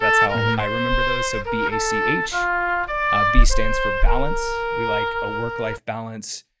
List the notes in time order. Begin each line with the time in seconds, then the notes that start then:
0.00 A4
0.28 A#4
0.58 C5
1.45 A#4
1.70 A4
2.31 F4
2.87 D5
3.49 C5
4.06 A#4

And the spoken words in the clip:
That's how mm-hmm. I remember those. So B A C H. Uh, B stands for balance. We like a work life balance.